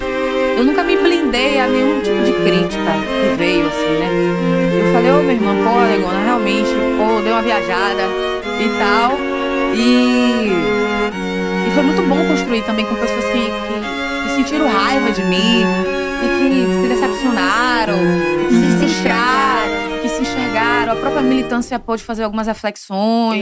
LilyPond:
<<
  \new Staff \with { instrumentName = "violin" } { \time 4/4 \tempo 4 = 89 c''4 g'4 c''4 d''4 | dis''4 d''4 c''2 | ais'4 c''4. cis''4 dis''8~ | dis''8 f''4 cis''4 dis''4 f''8~ |
f''8 fis''4. f''8 dis''4.~ | dis''8 f''4 fis''4 a''4 gis''8~ | gis''8 ais''2 gis''8. fis''8.~ | fis''4 f''8 dis''8 f''4 dis''4 | }
  \new Staff \with { instrumentName = "violin" } { \time 4/4 g'2 gis'2 | ais'8 c''8 ais'2 a'4 | g'4 f'2~ f'8 fis'8~ | fis'8 gis'4 fis'2 gis'8~ |
gis'8 ais'2 c''4.~ | c''8 cis''2.~ cis''8~ | cis''2~ cis''8 b'4 ais'8~ | ais'2~ ais'8 gis'8 g'4 | }
  \new Staff \with { instrumentName = "viola" } { \time 4/4 dis'4 d'4 dis'4 f'4 | dis'8 c'8 d'8 dis'8 f'8 c'8 f'4 | d'8 dis'8 d'8 c'4 ais4.~ | ais8 b4 cis'4 b4.~ |
b8 cis'2 gis'4.~ | gis'4. cis'4 fis'4. | f'8 fis'4 cis'8 dis'8 f'4. | dis'2 d'4 ais4 | }
  \new Staff \with { instrumentName = "cello" } { \time 4/4 c'4 ais4 gis4 g8 f8 | g8 a8 ais4 f2 | g4 a4. ais4.~ | ais8 gis4 ais4 b4 gis8~ |
gis8 fis2 gis4.~ | gis8 cis'4 a8 gis8 fis4 cis'8~ | cis'8 fis8 gis8 ais8 b8 f8 dis8 f8 | fis8 gis8 ais4 ais,4 dis4 | }
>>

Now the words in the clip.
Eu nunca me blindei a nenhum tipo de crítica que veio, assim, né? Eu falei, ô, minha irmã, pô, Negona, realmente, pô, dei uma viajada e tal. E. E foi muito bom construir também com pessoas que, que, que sentiram raiva de mim Uhum. e que se decepcionaram e que Uhum. se frustraram enxergaram. que se enxergaram. A própria militância pôde fazer algumas reflexões.